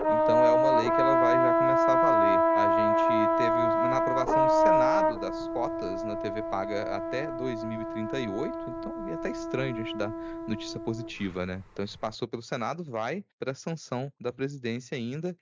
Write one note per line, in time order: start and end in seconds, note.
0.00 0.84 D#4
0.84 4.27 E4
4.29 5.14 D#4
5.14 11.14 E4